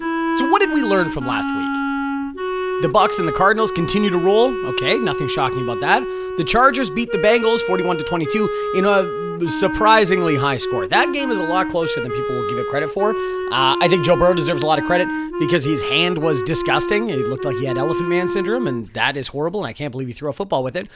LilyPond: \new Staff \with { instrumentName = "clarinet" } { \time 4/4 \tempo 4 = 102 e'4 dis'4 cis'2 | fis'4 gis'4 fis'2~ | fis'1 | ais'2 gis'2 |
dis'4 gis'4 fis'8 f'8 dis'4 | ais'8 gis'4. fis'4 f'4~ | f'4 dis'4 f'8 gis'4 fis'8 | f'4 gis'8 fis'8 f'2 | }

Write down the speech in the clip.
So what did we learn from last week? The Bucks and the Cardinals continue to roll. Okay, nothing shocking about that. The Chargers beat the Bengals 41 to 22 in a surprisingly high score. That game is a lot closer than people will give it credit for. Uh, I think Joe Burrow deserves a lot of credit because his hand was disgusting. It looked like he had elephant man syndrome, and that is horrible. And I can't believe he threw a football with it.